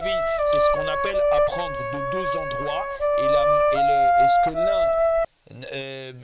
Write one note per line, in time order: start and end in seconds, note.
0.00 0.38 E5
0.38 0.74 D5
0.74 1.11 C#5
1.11 1.49 D5
1.50 2.99 C#5
2.99 3.74 D5
3.75 4.50 F5
4.53 5.25 E5